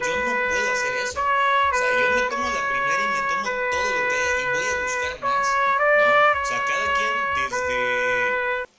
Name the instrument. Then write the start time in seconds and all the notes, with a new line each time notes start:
trumpet
0.00 B4
1.15 C#5
1.72 B4
2.29 C#5
3.44 B4
5.22 C#5
5.78 D5
6.34 C#5
7.51 B4